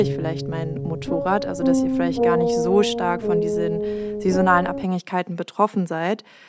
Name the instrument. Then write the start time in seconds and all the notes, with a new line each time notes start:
tuba
0.00 C#3
1.07 C#4
1.60 C4
2.16 A#3
3.20 G#3
4.30 C#4